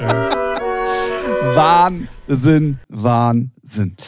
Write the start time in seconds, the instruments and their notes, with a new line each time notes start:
0.00 bassoon C#4, clarinet G4, oboe A#4, flute E5
0.31 bassoon B3, oboe B4
0.58 bassoon A#3, clarinet F#4, oboe C#5, flute F#5
1.07 flute E5
1.20 bassoon B3, oboe B4, flute D5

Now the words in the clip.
Ey. Wahnsinn, Wahnsinn.